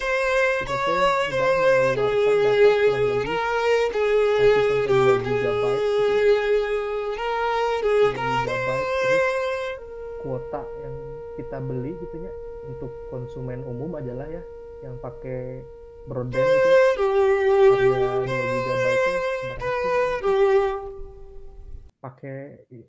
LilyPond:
\new Staff \with { instrumentName = "violin" } { \time 4/4 \tempo 4 = 92 c''4 cis''4 c''4 gis'4~ | gis'4 ais'4 gis'4. g'8 | gis'2. ais'4 | gis'8 ais'8 c''2 ais'4~ |
ais'1~ | ais'1~ | ais'4 c''4 g'2 | c''2 b'4 g'4 | }